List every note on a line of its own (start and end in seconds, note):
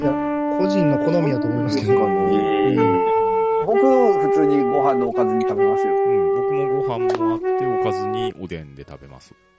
0.00 1.84 D4
1.85 2.73 G4
2.73 3.65 A4
3.70 5.09 G4
5.09 5.54 F#4
5.54 6.92 G4
6.93 7.15 F#4
7.15 7.38 E4
7.39 8.30 F#4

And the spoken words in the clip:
いや個人の好みやと思いますけど。ね。ん。僕、普通にご飯のおかずに食べますよ。うん、僕もご飯もあって、おかずにおでんで食べます。